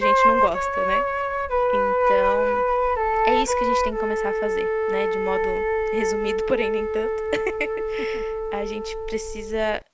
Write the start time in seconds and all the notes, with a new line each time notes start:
0.00 C5
0.53 C#5
1.49 B4
2.96 A4
3.46 B4
3.90 A4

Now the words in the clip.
gente não gosta, né? Então, é isso que a gente tem que começar a fazer, né, de modo resumido, porém nem tanto. a gente precisa